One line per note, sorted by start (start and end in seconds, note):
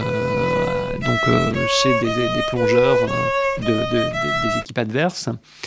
0.00 1.00 B4
1.01 1.52 E5
1.54 2.04 C#5
2.04 2.55 D#5
2.55 3.07 B4
3.07 3.58 C#5
3.62 4.13 D#5
4.13 4.64 E5